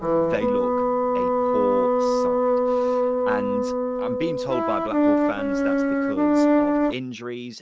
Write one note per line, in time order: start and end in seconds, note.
0.00 0.38 E3
0.38 4.48 B3
4.48 4.89 E4
4.91 5.32 D4
5.35 6.15 C#4
6.15 6.93 D4